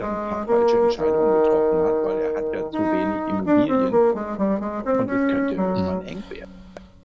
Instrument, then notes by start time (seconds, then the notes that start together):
bassoon
0.00 G#3
0.46 A#3
0.98 D#3
2.71 D#4
3.46 D4
3.67 C4
3.91 A#3
4.14 G#3
4.37 G3
4.59 G#3
4.85 C4
5.06 C#4
5.56 F#3